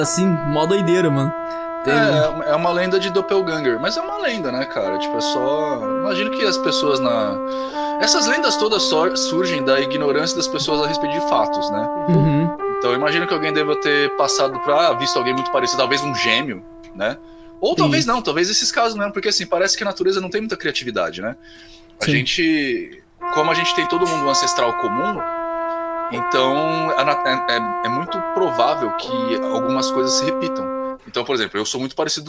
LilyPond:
\new Staff \with { instrumentName = "trombone" } { \time 4/4 \tempo 4 = 62 e'1~ | e'4 d'4 c'2 | d'4 c'2 d'4~ | d'4 g'2 f'4~ |
f'4 e'2.~ | e'1 | f'2 e'4 f'4~ | f'4 e'4 c'2 | }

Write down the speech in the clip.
assim. Mó doideira, mano. Tem- É, é uma lenda de doppelganger, mas é uma lenda, né, cara? Tipo, é só. Imagino que as pessoas na. Essas lendas todas só surgem da ignorância das pessoas a respeito de fatos, né? Uhum. Então, eu imagino que alguém deva ter passado pra ah, visto alguém muito parecido, talvez um gêmeo, né? Ou talvez não, talvez esses casos mesmo, porque assim, parece que a natureza não tem muita criatividade, né? A Sim. gente, como a gente tem todo mundo um ancestral comum, então a na- é, é- é muito provável que algumas coisas se repitam. Então, por exemplo, eu sou muito parecido